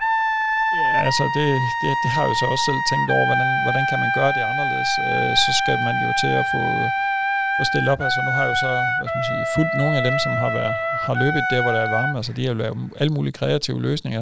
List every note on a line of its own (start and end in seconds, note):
0.00 1.03 A5
1.03 3.08 A#5
3.08 7.99 G5
7.99 9.03 F#5
9.05 11.12 E5
11.13 12.17 F#5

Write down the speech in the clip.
Ja, altså det, det, det har jeg jo så også selv tænkt over, hvordan, hvordan kan man gøre det anderledes. Øh, så skal man jo til at få, få stillet op. Altså nu har jeg jo så, hvad skal man sige, fuldt nogle af dem, som har, været, har løbet der, hvor der er varme. Altså de har jo lavet alle mulige kreative løsninger.